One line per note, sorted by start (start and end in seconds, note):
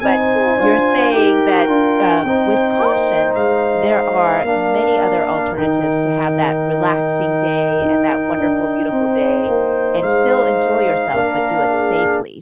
0.00 0.57 C4
0.00 0.58 D#4
0.00 1.11 C5
0.00 1.11 G#5
0.58 1.12 D4
0.58 1.13 F4
1.11 1.67 D#4
1.11 1.67 G4
1.11 2.22 A#4
1.11 3.33 G5
1.67 2.23 D4
1.67 2.23 F4
2.24 2.79 C4
2.24 4.45 D#4
2.24 4.47 C5
2.79 3.34 A#3
3.34 4.42 G#3
3.34 5.56 F5
4.42 5.53 A#3
4.42 5.56 D4
4.42 8.91 A#4
5.56 7.79 D#3
5.56 11.13 D#4
5.56 10.01 G5
7.81 8.37 D#4
8.37 8.91 D4
8.91 9.46 C4
8.91 11.12 C5
9.47 10.02 A#3
10.01 11.13 G#3
10.01 12.23 F5
11.12 12.23 A#3
11.12 12.23 D4
11.12 11.68 A#4
11.69 12.23 G#4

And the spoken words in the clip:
But oh. you're saying that um, with caution, there are many other alternatives to have that relaxing day and that wonderful, beautiful day and still enjoy yourself, but do it safely.